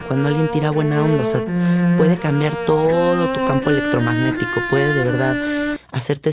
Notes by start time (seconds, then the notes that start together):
0.00 A#3
0.75 A3
1.46 F3
2.17 A#3
2.91 C4
3.62 D4
3.99 D#4
4.35 F4
5.06 D4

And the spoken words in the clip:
cuando alguien tira buena onda, o sea, puede cambiar todo tu campo electromagnético, puede de verdad hacerte